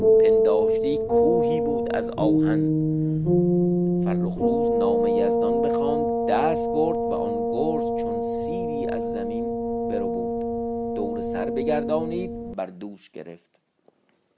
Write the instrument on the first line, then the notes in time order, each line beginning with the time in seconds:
tuba
0.00 A3
1.08 A#3
2.17 D#3
3.24 F3
4.39 A#3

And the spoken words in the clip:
پنداشتی کوهی بود از آهن. فرخ روز نام یزدان بخواند دست برد و آن گرز چون سیری از زمین برو بود. دور سر بگردانید بر دوش گرفت.